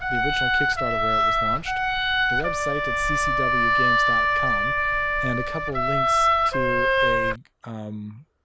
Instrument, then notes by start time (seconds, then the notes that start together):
oboe
0.00 F#5
0.76 E5
1.64 F#5
2.43 D5
5.73 E5
6.51 C5